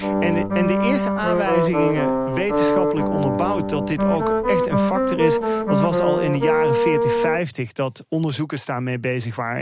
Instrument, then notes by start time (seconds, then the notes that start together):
bassoon
0.00 G2
0.49 G3
1.22 F3
1.44 E3
1.71 D3
1.94 C3
2.47 D3
2.94 G2
3.97 G3
4.18 A3
4.42 B3
4.70 G3
4.92 C4
5.17 A#3
5.40 A3
5.66 G3
5.89 F3
6.39 A#3